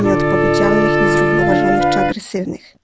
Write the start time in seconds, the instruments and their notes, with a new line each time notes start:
0.00 tuba D3, viola F4, oboe A4, flute D5
1.40 flute F5
1.46 tuba D4
1.79 oboe B4